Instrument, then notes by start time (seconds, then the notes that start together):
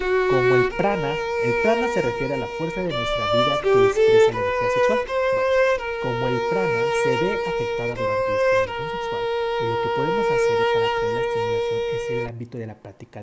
violin
0.00 F#4
0.70 A#4
2.90 D5
3.63 G4
3.95 A4
4.32 B4
5.07 C5
5.78 A#4
7.96 C5
8.66 A#4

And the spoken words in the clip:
como el prana, el prana se refiere a la fuerza de nuestra vida que expresa la energía sexual. Bueno, como el prana se ve afectada durante la estimulación sexual, y lo que podemos hacer para atraer la estimulación es el ámbito de la práctica